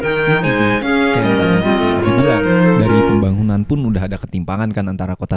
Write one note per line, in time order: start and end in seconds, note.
0.00 0.42 D#3
0.00 0.80 D#4
0.00 0.40 A#4
0.00 0.43 G5
0.41 0.81 G#3
0.41 0.81 C5
0.41 0.81 G#5
0.80 1.60 C#4
0.80 1.21 C#4
0.80 1.23 G#4
0.80 1.21 F5
1.22 1.42 G3
1.22 1.62 A#4
1.22 2.02 D#5
1.42 1.61 F3
1.61 1.79 G3
1.61 2.02 C4
1.61 2.22 F4
1.79 1.99 A3
2.02 2.45 A#3
2.02 2.22 C#4
2.02 2.43 C#5
2.22 2.82 D#4
2.22 2.62 A#4
2.43 2.83 F3
2.43 2.82 C5
2.63 2.83 A4
2.82 3.23 A#2
2.82 3.23 C#4
2.82 3.23 F4
2.82 3.22 A#4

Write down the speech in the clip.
ini sih, kayak yang tadi si Abi bilang dari pembangunan pun udah ada ketimpangan kan antara kota